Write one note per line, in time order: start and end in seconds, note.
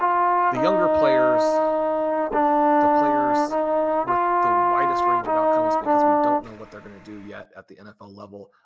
0.00 0.55 F4
0.55 2.31 D#4
2.33 3.49 D4
3.49 4.07 D#4
4.07 5.25 F4
5.26 5.84 D#4
5.84 6.43 D4